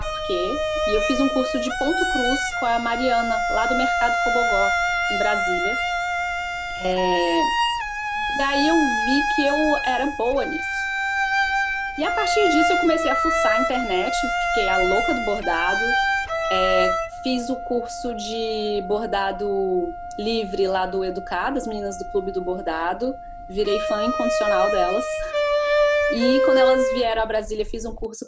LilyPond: \new Staff \with { instrumentName = "violin" } { \time 4/4 \tempo 4 = 71 dis''2 fis''4 f''4~ | f''1~ | f''16 ais''4 gis''2~ gis''8.~ | gis''16 g''2 f''4 e''8.~ |
e''16 f''2 g''4 e''8.~ | e''16 f''2.~ f''8.~ | f''1 | dis''2 d''4 c''4 | }